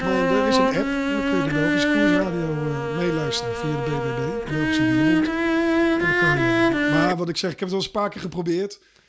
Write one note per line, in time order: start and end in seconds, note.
0.00 0.74 C4
0.74 1.49 C#4
1.50 2.22 D4
2.22 4.47 A#3
4.49 5.24 D#4
5.25 6.00 E4
6.00 6.37 F4
6.37 6.72 E4
6.72 7.09 D4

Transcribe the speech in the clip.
Maar er is een app en dan kun je de Belgische koersradio eh, meeluisteren via de BWB, de Belgische Wielenbond. En dan kan je, maar wat ik zeg, ik heb het wel eens een paar keer geprobeerd.